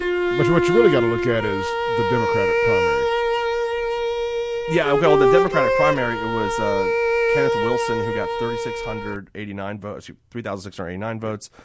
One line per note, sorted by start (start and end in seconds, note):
0.00 1.38 F4
1.38 4.81 A#4
4.82 5.04 G#4
5.04 5.50 G4
5.51 5.95 C5
5.95 9.16 A#4